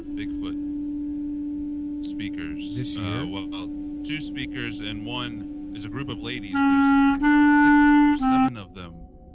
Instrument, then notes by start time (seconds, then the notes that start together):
clarinet
0.00 D4
6.51 C#4
7.20 D4
8.18 C4